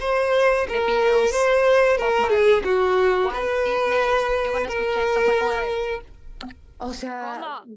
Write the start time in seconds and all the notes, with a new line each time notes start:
0.00 C5
0.68 A#4
1.32 C5
1.97 A#4
2.29 G#4
2.64 F#4
3.33 B4
4.67 A#4